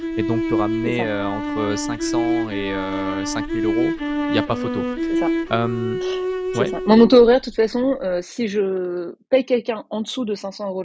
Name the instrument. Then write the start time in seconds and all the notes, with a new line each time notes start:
viola
0.00 E4
1.01 D4
1.99 E4
2.49 D4
3.48 E4
3.98 D4
4.47 B3
4.96 E4
5.47 F#4